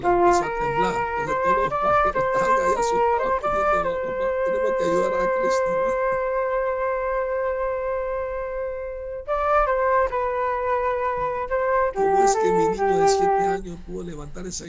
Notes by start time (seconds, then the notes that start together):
0.02 F4
0.42 A#4
1.27 C5
1.70 D5
2.14 C5
2.76 A#4
3.19 C5
3.42 D5
3.83 C5
9.27 D5
9.66 C5
10.10 B4
11.49 C5
11.94 G4
12.34 A4
12.77 G4